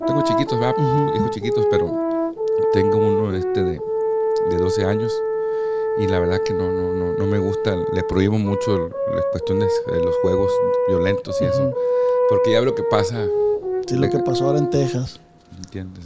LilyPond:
\new Staff \with { instrumentName = "horn" } { \time 4/4 \tempo 4 = 128 e'4 a'2 gis'4 | e'4 a'2 fis'4 | a'1~ | a'1~ |
a'2 b'4 cis''4 | ais'4 b'2. | cis''4 b'2 ais'4 | gis'4 fis'8 f'2~ f'8 | }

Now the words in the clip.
Tengo chiquitos, ¿verdad? Hijos chiquitos, pero tengo uno este de, de 12 años y la verdad que no, no, no, no me gusta. Le prohíbo mucho la cuestión de, los juegos violentos y eso. Porque ya veo lo que pasa, Sí, lo que pasó ahora en Texas. ¿entiendes?